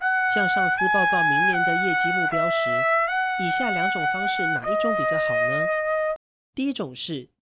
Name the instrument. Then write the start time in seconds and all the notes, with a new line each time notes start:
trumpet
0.00 F#5
0.77 G#5
1.53 F#5
2.31 E5
3.07 F#5
4.63 D#5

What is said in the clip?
向上司报告明年的业绩目标时，以下两种方式哪一种比较好呢？第一种是